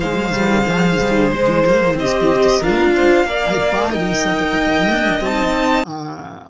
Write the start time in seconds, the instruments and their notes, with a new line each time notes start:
0.00 cello G#3, viola G#4, violin C5 F5
0.32 cello G3
0.65 cello F3
0.99 cello G3
1.30 cello G#3, violin C5
1.65 cello A#3
1.94 cello C4, viola G4, violin D#5
2.58 cello D4, viola F4, violin A#4 F5
2.94 violin C5
3.24 cello A#3, viola A#4, violin D5
3.90 cello D#4, violin D#5 G5
4.90 cello D4
5.20 cello C4, violin A5
5.26 viola D#4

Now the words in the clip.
algumas variedades de, de milho no Espírito Santo, a Epagre em Santa Catarina, então a,